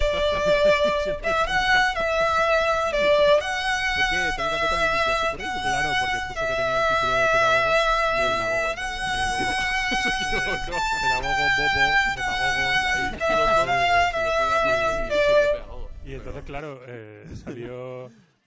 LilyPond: \new Staff \with { instrumentName = "violin" } { \time 4/4 \tempo 4 = 123 d''2~ d''8 e''8 fis''4 | e''2 d''4 fis''4~ | fis''4 e''2 fis''4~ | fis''4 e''2.~ |
e''2 fis''2~ | fis''2 a''4 g''4~ | g''4 fis''2 e''4 | f''4 e''2 d''4 | }